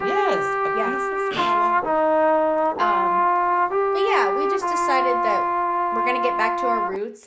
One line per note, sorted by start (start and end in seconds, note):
0.00 1.36 G4
1.36 1.83 F4
1.83 2.76 D#4
2.78 3.70 F4
3.70 4.61 G4
4.61 6.92 F4